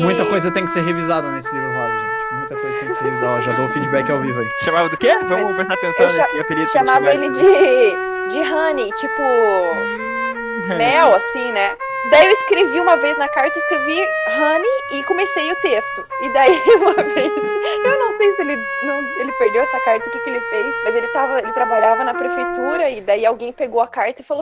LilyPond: \new Staff \with { instrumentName = "trumpet" } { \time 4/4 \tempo 4 = 84 e'2 a'4. gis'8 | a'2 cis''4 fis'4 | b'4 a'8 g'8 fis'2~ | fis'8 a'4 ais'8 c''8 ais'4.~ |
ais'8 c''4 ais'4 d''4 dis''8~ | dis''8 cis''2 c''4 gis'8~ | gis'4. cis''4. c''4 | ais'2 a'4 f'4 | }